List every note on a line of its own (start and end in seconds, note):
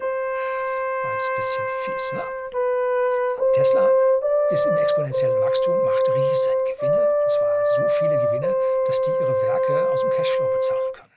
0.00 2.52 C5
2.52 3.37 B4
3.38 4.22 C5
4.22 5.06 D5
5.10 6.78 C5
6.78 8.42 D5
8.42 10.95 C5